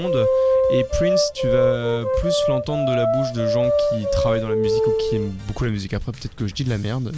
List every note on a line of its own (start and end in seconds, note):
0.00 0.89 C5
0.89 1.34 D5
1.36 1.80 C5
1.81 2.02 A#4
2.02 2.22 C5
2.22 2.66 D5
2.68 3.35 E5
3.36 4.01 D5
4.01 4.45 C#5
4.45 5.34 A4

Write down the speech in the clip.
monde. Et Prince, tu vas plus l'entendre de la bouche de gens qui travaillent dans la musique ou qui aiment beaucoup la musique. Après, peut-être que je dis de la merde.